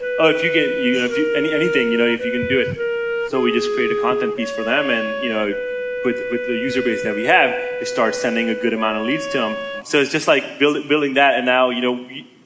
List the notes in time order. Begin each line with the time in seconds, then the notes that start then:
0.00 B4
1.09 A#4
2.18 B4
2.76 A#4
3.31 G#4
4.37 C#5
5.48 B4
8.75 C#5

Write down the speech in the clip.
oh, if you get you know, if you, any anything, you know, if you can do it. So we just create a content piece for them, and you know, with with the user base that we have, they start sending a good amount of leads to them so it's just like build, building that, and now you know you,